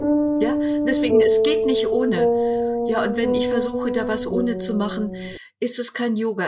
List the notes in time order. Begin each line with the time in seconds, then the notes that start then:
0.00 D4
1.08 A3
2.14 A#3
3.21 B3
4.28 F#3